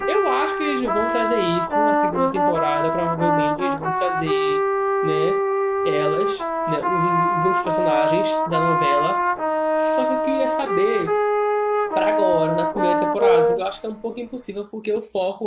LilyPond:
\new Staff \with { instrumentName = "trombone" } { \time 4/4 \tempo 4 = 141 g'2 e'2 | d'4 c'8 d'8 e'4. d'8~ | d'8 cis'8 fis'4 g'2~ | g'2. e'4 |
f'2 dis'2 | f'2 dis'2~ | dis'4 g'4 gis'2 | dis'2 d'4 ais4 | }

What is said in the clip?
Eu acho que eles vão trazer isso na segunda temporada, provavelmente eles vão trazer, né, elas, né, os, os outros personagens da novela. Só que eu queria saber para agora, na primeira temporada, eu acho que é um pouco impossível, porque o foco